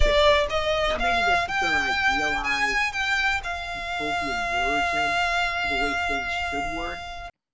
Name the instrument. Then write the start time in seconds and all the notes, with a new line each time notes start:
violin
0.00 D5
0.49 D#5
0.99 F5
1.48 G5
2.43 G#5
2.92 G5
3.43 F5